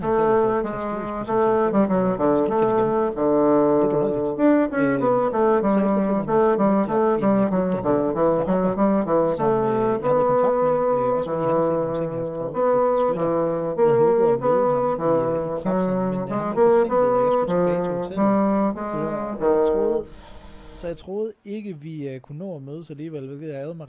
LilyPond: \new Staff \with { instrumentName = "bassoon" } { \time 4/4 \tempo 4 = 96 a4 gis4 a8. g16 fis8 d8 | a4 d2 d'8 cis'8 | b8 a8 g4 a8 g8 a8 g8 | fis8 d8 e8 fis8 g8 e8 a4 |
b2 e2 | b4 e4 ais4 b4 | e4 fis4 gis8 ais8 b4 | f4 g4 gis4 dis4 | }